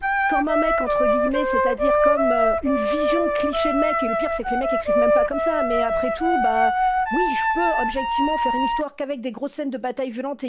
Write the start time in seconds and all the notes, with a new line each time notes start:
0.01 G5
0.46 E5
0.86 D5
1.32 C5
1.78 D5
2.16 E5
2.64 D5
3.52 E5
4.42 F#5
4.62 E5
4.85 D5
5.29 E5
6.17 F#5
7.05 A5
7.95 A#5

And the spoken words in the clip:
comme un mec entre guillemets, c'est-à-dire comme euh, une vision cliché de mec. Et le pire, c'est que les mecs écrivent même pas comme ça. Mais après tout, bah oui, je peux objectivement faire une histoire qu'avec des grosses scènes de bataille violente et